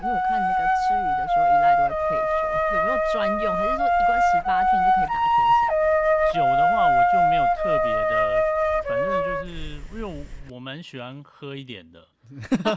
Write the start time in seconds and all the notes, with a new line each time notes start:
0.00 F#5
1.27 F5
1.89 D#5
3.77 F5
4.43 F#5
5.08 A#5
5.68 D#5
6.33 F5
7.56 D#5
8.84 C#5